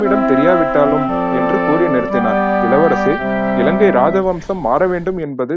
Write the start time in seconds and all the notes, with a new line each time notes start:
0.00 C4 E4 E5
1.07 F3 A4 D5
2.08 G3 B3 G4
3.16 C3 G3 E5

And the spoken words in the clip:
இடம் தெரியாவிட்டாலும் என்று கூறி நிறுத்தினார். இளவரசே இலங்கை ராஜவம்சம் மாற வேண்டும் என்பது